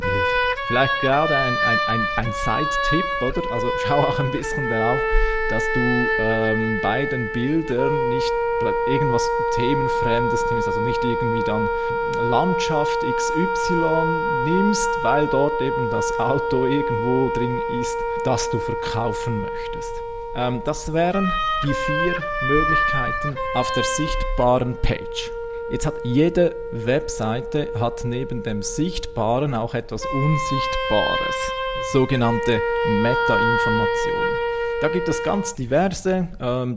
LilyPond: \new Staff \with { instrumentName = "oboe" } { \time 4/4 \tempo 4 = 54 b'8 cis''8 d''4 cis''4 b'4 | a'2. ais'4~ | ais'1~ | ais'1~ |
ais'2. dis''8 c''8 | d''4 c''4 ais'2~ | ais'2. c''4~ | c''4 ais'2. | }